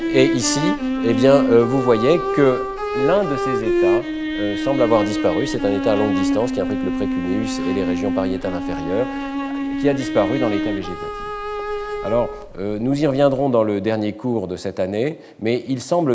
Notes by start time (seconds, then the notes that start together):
0.00 E4
0.40 D4
0.77 C4
1.59 G4
2.77 G#4
3.23 G4
3.63 F4
4.01 D#4
5.58 C#4
6.39 C4
8.43 C#4
9.99 D#4
10.83 G#4